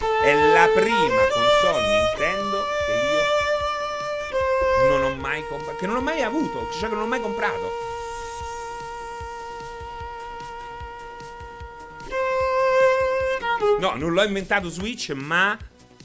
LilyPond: \new Staff \with { instrumentName = "violin" } { \time 4/4 \tempo 4 = 139 a'2 ais'8 c''8 d''4 | dis''4 d''2.~ | d''2 c''2 | ais'1~ |
ais'1~ | ais'1~ | ais'1 | c''2. ais'8 gis'8 | }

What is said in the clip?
È la prima console Nintendo che io non ho mai comprato. Che non ho mai avuto, cioè che non ho mai comprato. No, non l'ho inventato Switch, ma